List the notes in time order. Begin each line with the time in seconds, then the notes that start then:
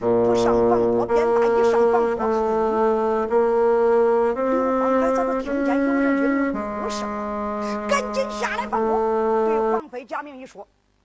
0.00 A#2
1.08 A#3
2.18 A3
3.29 A#3
4.34 C4
5.44 C#4
6.53 G#3
8.71 A3